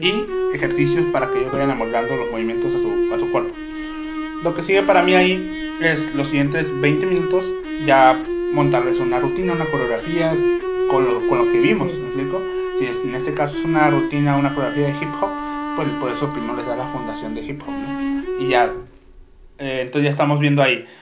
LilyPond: \new Staff \with { instrumentName = "viola" } { \time 4/4 \tempo 4 = 102 gis'8 fis'8 f'4 g'8 gis'8 ais'4 | f'2 dis'2 | d'4 dis'2 fis'4~ | fis'4 dis'4 f'2 |
ais'4 dis'8 f'8 fis'4 f'4 | fis'2. e'4 | d'1~ | d'2 cis'4 fis'4 | }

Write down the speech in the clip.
y ejercicios para que ellos vayan amoldando los movimientos a su, a su cuerpo. Lo que sigue para mí ahí es los siguientes 20 minutos ya montarles una rutina, una coreografía con lo, con lo que vimos, Sí. ¿me explico? Si es- en este caso es una rutina, una coreografía de hip hop, pues por eso primero les da la fundación de hip hop, ¿no? Y ya, eh, entonces ya estamos viendo ahí